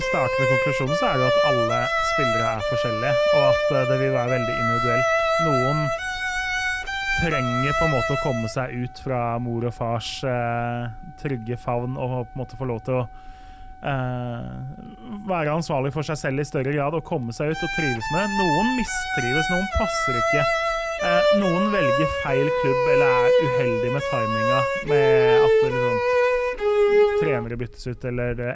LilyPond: \new Staff \with { instrumentName = "violin" } { \time 4/4 \tempo 4 = 70 c''4 d''4 e''4 d''4~ | d''4 e''2 fis''4 | g''8 e''4. fis''2~ | fis''1~ |
fis''1~ | fis''8 g''8 a''4 fis''4 e''4~ | e''8 d''8 cis''4 b'2 | cis''4 a'4 b'4 gis'4 | }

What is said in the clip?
å starte med konklusjonen, så er det jo at alle spillere er forskjellige, og at eh, det vil være veldig individuelt. Noen trenger på en måte å komme seg ut fra mor og fars eh, trygge favn og på en måte få lov til å eh, være ansvarlig for seg selv i større grad og komme seg ut og trives med det. Noen mistrives, noen passer ikke. Eh, noen velger feil klubb eller er uheldig med timinga, med at liksom trenere byttes ut eller det